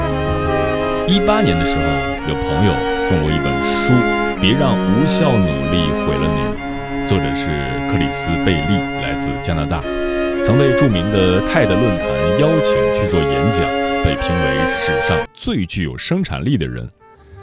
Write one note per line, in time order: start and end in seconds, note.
0.00 1.10 C4
0.00 1.09 D#4
0.00 2.17 G#4
0.00 1.09 D#5
1.11 2.17 C#4
1.11 5.46 C#4
1.11 2.21 F5
2.17 3.26 A#3
2.17 3.27 A#4
2.17 3.28 F#5
3.27 4.35 G#3
3.27 4.36 F4
3.27 4.36 F5
4.35 5.45 F#3
4.35 5.45 A#4
4.35 6.55 D#5
5.45 6.54 G#3
5.45 6.51 C4
5.45 11.99 G#4
6.51 9.82 C#3
6.51 9.78 C#4
6.51 9.81 F5
9.81 10.91 C#4
9.81 10.91 F4
9.81 10.35 D#5
10.37 10.89 C#5
10.89 12.00 C4
10.89 11.99 D#4
10.89 13.07 D#5
11.99 13.09 G#3
11.99 14.17 G#4
11.99 13.11 C5
13.10 14.18 C#4
13.10 15.26 C#5
13.10 14.17 F5
14.17 14.72 C4
14.17 15.26 A#4
14.17 15.26 G5
14.73 15.26 A#3